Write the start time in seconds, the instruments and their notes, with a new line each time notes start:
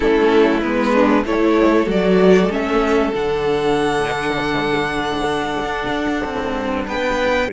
0.00 cello A3, viola C#4, violin E4 A4
0.61 cello G#3, viola B3, violin B4
0.93 violin D4
1.24 cello A3, viola E4, violin A4 C#5
1.86 cello F#3, viola F#4, violin D5
2.49 cello A3, viola C#4, violin E5
3.13 cello D3, viola D4, violin F#5
5.64 cello D4
6.23 cello C4
6.86 cello B3, violin B4 G5